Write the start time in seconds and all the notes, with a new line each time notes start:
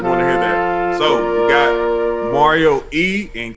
0.00 F3 F4 A4 F5
1.00 A#3 A#4 D5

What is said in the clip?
want to hear that. So we got Mario E and